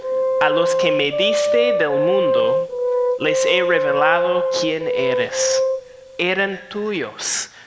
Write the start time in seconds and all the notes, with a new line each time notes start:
0.00 C5
1.09 D5
1.87 C5
2.69 B4
3.18 C5
4.77 B4
5.30 C5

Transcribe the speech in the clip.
A los que me diste del mundo, les he revelado quién eres. Eran tuyos